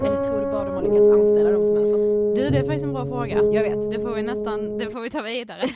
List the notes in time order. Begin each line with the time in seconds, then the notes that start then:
0.00 C#4
0.82 G#3
2.48 C#3
3.30 G#3